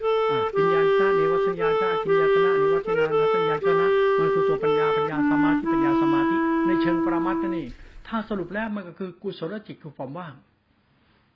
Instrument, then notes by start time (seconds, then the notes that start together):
clarinet
0.00 A4
0.53 G4
1.57 A4
2.05 G4
2.85 A4
2.94 A#4
3.09 A4
3.61 G4
4.59 A4
5.12 D4
5.62 E4